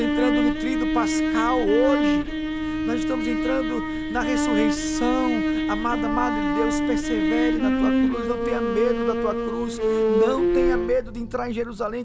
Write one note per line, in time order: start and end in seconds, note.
0.00 0.55 D4
0.55 1.66 D#4
1.66 2.23 D4
2.27 4.21 D#4
4.21 4.76 D4
4.76 5.88 D#4
5.91 7.02 D4
7.02 7.59 D#4
7.59 8.12 C4
8.12 9.79 A#3
9.79 10.35 A3
10.37 10.93 F3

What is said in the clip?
entrando no trido pascal hoje. Nós estamos entrando na ressurreição. Amada, amada de Deus, persevere na tua cruz. Não tenha medo da tua cruz. Não tenha medo de entrar em Jerusalém